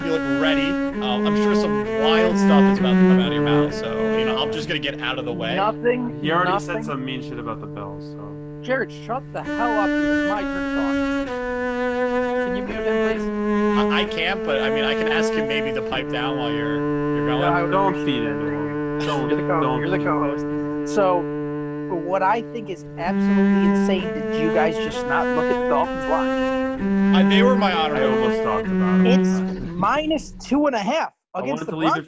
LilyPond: \new Staff \with { instrumentName = "cello" } { \time 4/4 \tempo 4 = 65 cis'4 gis4 a8 g8 fis8 d8 | a4 d2.~ | d2~ d16 d'4 cis'8.~ | cis'16 b4. a8 gis4 a8.~ |
a4~ a16 d2~ d8.~ | d1~ | d4 g4 a4 b4 | c'4 g4 a4 fis4 | }